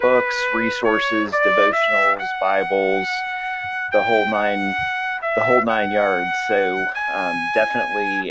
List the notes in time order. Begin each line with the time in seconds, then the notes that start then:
0.00 B4
0.84 C#5
1.32 D5
1.72 E5
2.18 F#5
3.91 G5
4.34 F#5
5.21 E5
5.69 F#5
6.94 G#5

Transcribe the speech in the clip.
books, resources, devotionals, Bibles, the whole nine the whole nine yards. So um, definitely,